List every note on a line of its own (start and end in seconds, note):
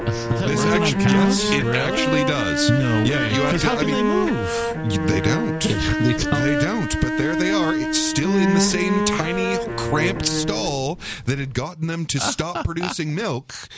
0.00 0.43 A#2
0.43 0.91 G#3
0.94 1.37 G3
1.37 1.61 G#3
1.62 1.86 A#3
1.87 2.35 C4
2.35 2.82 D4
2.82 3.06 D#4
3.11 3.31 D4
3.31 3.55 C4
3.57 3.79 A#3
3.79 4.27 G#3
4.29 4.75 A#3
4.75 5.71 D#3
5.73 6.21 D#4
6.21 6.68 D4
6.68 8.22 D#4
8.22 8.70 G3
8.71 9.19 G#3
9.20 9.67 A#3
9.67 10.15 A#2
10.16 10.64 D#3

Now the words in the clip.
This cows? Yes, it Really? actually does. No yeah, way. You have 'Cause to. how I can mean, they move? They don't. They don't. They don't. But there they are. It's still in the same tiny, cramped stall that had gotten them to stop producing milk.